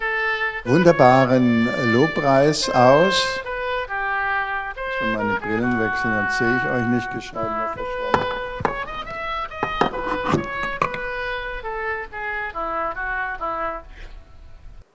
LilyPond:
\new Staff \with { instrumentName = "oboe" } { \time 4/4 \tempo 4 = 139 a'4. b'8 cis''4 d''4~ | d''2 c''2 | b'4 g'2 c''4 | ais'8 gis'8 fis'2.~ |
fis'4 e'4 b'2 | cis''8 dis''8 e''4 dis''4 b'4 | cis''4 b'2 a'4 | gis'4 e'4 fis'4 e'4 | }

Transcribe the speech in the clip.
wunderbaren Lobpreis aus. Ich muss meine Brillen wechseln, dann sehe ich euch nicht gescheit, nur verschwommen.